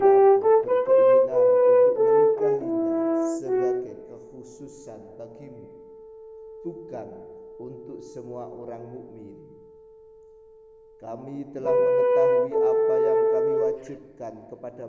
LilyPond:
\new Staff \with { instrumentName = "horn" } { \time 4/4 \tempo 4 = 139 g'4 a'8 b'8 c''4 b'4~ | b'8 a'4 gis'8 e'2 | fis'4 a'2.~ | a'1~ |
a'1~ | a'1~ | a'2. b'4~ | b'4 a'2. | }